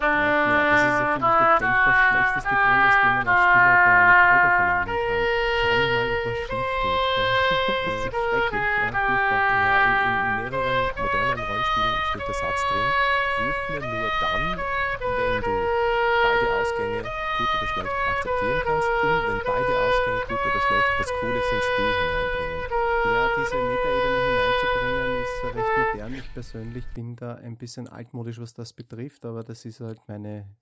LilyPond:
\new Staff \with { instrumentName = "oboe" } { \time 4/4 \tempo 4 = 74 d'4. e'8 fis'4 g'4 | f'2 ais'2 | c''2 ais'8 gis'8 g'4~ | g'4 c''8 cis''8 dis''4 cis''4~ |
cis''4 dis''4 cis''8 b'8 ais'4~ | ais'4 dis''4 cis''8 b'8 ais'4 | b'4 cis''4 b'2 | ais'4 b'2~ b'8 a'8 | }